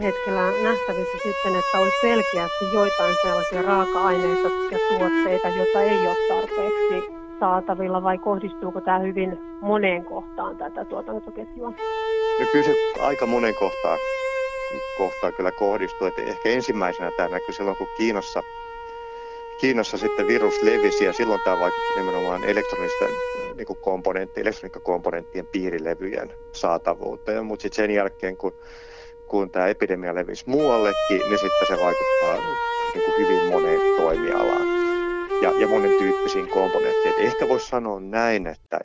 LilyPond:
\new Staff \with { instrumentName = "violin" } { \time 4/4 \tempo 4 = 51 b'4 cis''4 d''4 fis'4 | a'16 e'16 a'4 gis'8 e'2~ | e'2 a'4 c''4~ | c''4 ais'2.~ |
ais'4 gis'4 ais'4 b'4 | ais'1~ | ais'2 dis''8 d''8 c''8 ais'8 | a'8 g'8 f'4 g'4 a'4 | }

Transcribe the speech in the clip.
hetkellä nähtävissä sitten, että olisi selkeästi joitain sellaisia raaka-aineita ja tuotteita, joita ei ole tarpeeksi saatavilla vai kohdistuuko tämä hyvin moneen kohtaan tätä tuotantoketjua? No kyllä se aika monen kohtaan, kohtaan kyllä kohdistuu. Että ehkä ensimmäisenä tämä näkyy silloin, kun Kiinassa, Kiinassa sitten virus levisi ja silloin tämä vaikutti nimenomaan elektronisten niin kuin komponentti, elektroniikkakomponenttien piirilevyjen saatavuuteen. Mutta sitten sen jälkeen, kun kun tämä epidemia levisi muuallekin, niin sitten se vaikuttaa niin kuin hyvin moneen toimialaan ja, ja monen tyyppisiin komponentteihin. Ehkä voisi sanoa näin, että